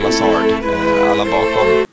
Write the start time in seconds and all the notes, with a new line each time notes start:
0.00 A3 C4 E4 A4
0.60 G#3 E4 B4
1.22 A3 A4 C5
1.56 F#4